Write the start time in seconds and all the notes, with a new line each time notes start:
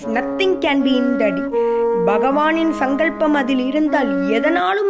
0.00 C#3
0.76 C#4
1.50 A#3
2.30 G#3
3.84 C#4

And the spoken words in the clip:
nothing can be hindered பகவானின் சங்கல்பம் அதில் இருந்தால் எதனாலும்